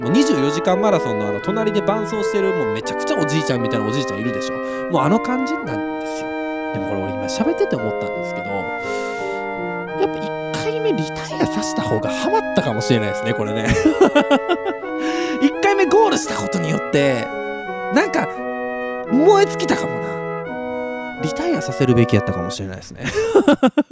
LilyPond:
<<
  \new Staff \with { instrumentName = "trumpet" } { \time 4/4 \tempo 4 = 85 a'4 b'2 c''4 | d''4 dis''2 f''4 | g''2. f''4~ | f''2 g''2 |
ais''4 gis''4 fis''4 e''4~ | e''4 fis''4 gis''4 e''4 | fis''4. e''8 dis''4 e''4~ | e''4 fis''4.~ fis''16 e''16 d''4 | }
  \new Staff \with { instrumentName = "horn" } { \time 4/4 e'2 gis'4 a'4 | g'2 c''4 ais'4~ | ais'2 c''2 | ais'1 |
dis''2 c''4 cis''4~ | cis''4 b'2 cis''4~ | cis''4 b'8 ais'8 b'2~ | b'2 cis''4 b'4 | }
  \new Staff \with { instrumentName = "trombone" } { \time 4/4 cis'4 b4 e'2 | d'4 c'4 g'4 f'4 | dis'1 | d'8 c'8 d'4 dis'2 |
fis'4 dis'4 gis'2 | a'4 fis'4 e'8 fis'8 gis'4 | cis'4 fis'2 gis'4~ | gis'4 dis'4 cis'8 fis'4. | }
  \new Staff \with { instrumentName = "tuba" } { \time 4/4 a4 gis4 e4 a4 | b4 c'2 d'4 | dis'4. d'8 c'8 ais8 gis8 f8 | ais8 gis8 g8 f8 dis2 |
dis'4 c'4 gis4 cis'4~ | cis'4 dis'4 e'8 dis'8 cis'8 b8 | ais8 gis8 fis4 b4 e4~ | e4 b4 ais4 b4 | }
>>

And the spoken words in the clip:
もう24時間マラソンのあの隣で伴走してるもうめちゃくちゃおじいちゃんみたいなおじいちゃんいるでしょ。もうあの感じなんですよ。でもこれ俺今喋ってて思ったんですけど やっぱ1 回目リタイアさせた方がハマったかもしれないですねこれね。1回目ゴールしたことによって なんか燃え尽きたかもな。リタイアさせるべきやったかもしれないですね。